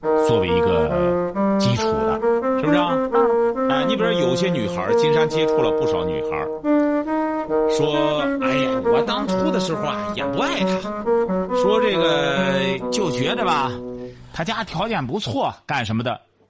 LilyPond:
\new Staff \with { instrumentName = "bassoon" } { \time 4/4 \tempo 4 = 136 dis4 ais4 f4 g4 | a4 ais8 c'8 d'8 c'8 ais4 | c'4 f2 ais4 | dis2. d'4 |
dis'4 dis4 dis'8 cis'8 c'4 | ais8 gis8 fis4 gis4 cis4 | fis8 gis8 ais8 fis8 b4 e4 | fis4 b,2. | }